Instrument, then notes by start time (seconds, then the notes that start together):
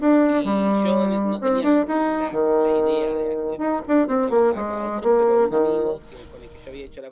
bassoon
0.00 D4
0.44 G3
1.41 C4
1.62 D4
1.87 D#4
2.32 D#3
3.58 D#4
3.87 D4
4.07 C4
4.30 A#3
4.55 G#3
5.02 A#3
5.49 D#3